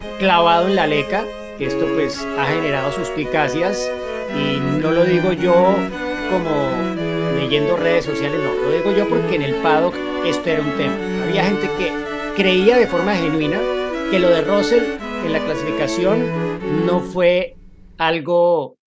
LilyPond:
<<
  \new Staff \with { instrumentName = "violin" } { \time 4/4 \tempo 4 = 112 dis''2. cis''4 | e''2 dis''2 | e''4 g''4 fis''8 e''8 fis''4 | e''4 d''4 cis''8 d''8 cis''4 |
b'4 a'4. d''4 e''8~ | e''8 fis''2 e''8 fis''4~ | fis''4 d''4 e''4 fis''4 | e''8 d''8 cis''4 b'4 a'4 | }
  \new Staff \with { instrumentName = "violin" } { \time 4/4 c''2. gis'4 | cis''2 b'2~ | b'2 ais'4 b'4~ | b'4 gis'4 a'8 gis'8 a'4~ |
a'8 gis'4 a'4 fis'4 a'8~ | a'1 | cis''4 b'4. a'4. | b'4. a'4 gis'8 fis'4 | }
  \new Staff \with { instrumentName = "viola" } { \time 4/4 gis'2. e'4 | gis'4 fis'2. | b4 e'8 d'8 cis'4 d'4 | e'2~ e'8 d'8 e'8 fis'8~ |
fis'8 e'8. d'16 cis'4 d'4 cis'8~ | cis'8 d'2.~ d'8 | cis'4 fis'4 e'4 d'8 cis'8 | b4 e'4. d'8 cis'4 | }
  \new Staff \with { instrumentName = "cello" } { \time 4/4 gis2. cis4 | cis'8 b8 ais4 b4. a8 | g8 fis8 e4 fis4 b8 a8 | gis8 fis8 e4 a8 b8 cis'8 d'8 |
b16 e'8. e8 a4 b4 a8 | g8 fis8 e8 d8 d'4. cis'8 | b8 ais8 b4 cis'4 d'4 | gis4 a4 e4 fis4 | }
>>